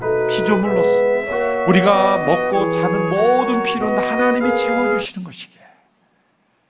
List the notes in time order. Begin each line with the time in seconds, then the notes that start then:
0.00 A3 D#4 F#4 B4
0.62 G#3 B3 B4 E5
1.24 A#3 C#5
1.31 F#4
1.91 B3 D#5
2.22 B4
2.52 E3 G#4 C#5
3.15 F#3 F#4 A#4
3.79 B3 B4 D#5
4.40 A#3 G#4 F5
4.72 G#3